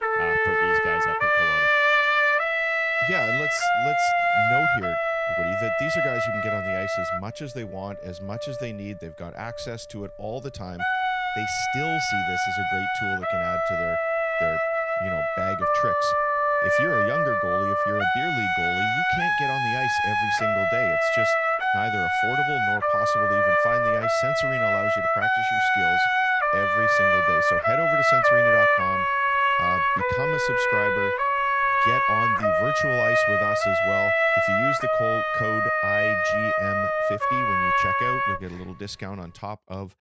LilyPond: \new Staff \with { instrumentName = "trumpet" } { \time 4/4 \tempo 4 = 50 a'4 d''4 e''4 f''4 | e''2 d''2~ | d''4 fis''2 e''4~ | e''4 d''2 fis''4 |
gis''4 e''4 fis''4 d''4 | e''4 fis''4 d''4 e''8 d''8 | cis''4 b'4 cis''4 dis''4 | e''4 dis''2 cis''4 | }